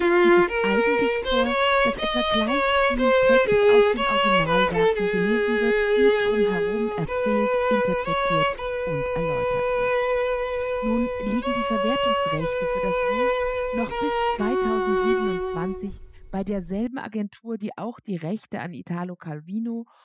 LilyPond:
\new Staff \with { instrumentName = "violin" } { \time 4/4 \tempo 4 = 121 f'4 ais'4. c''8 cis''4 | dis''4 cis''4 c''4 gis'4 | cis''4 b'8 a'8 gis'2~ | gis'2~ gis'16 b'4.~ b'16~ |
b'16 cis''4 b'2~ b'8.~ | b'2. cis''4~ | cis''4 b'2. | ais'4 fis'2. | }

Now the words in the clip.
sieht es eigentlich vor, dass etwa gleich viel Text aus den Originalwerken gelesen wird, wie drumherum erzählt, interpretiert und erläutert wird. Nun liegen die Verwertungsrechte für das Buch noch bis 2027 bei derselben Agentur, die auch die Rechte an Italo Calvino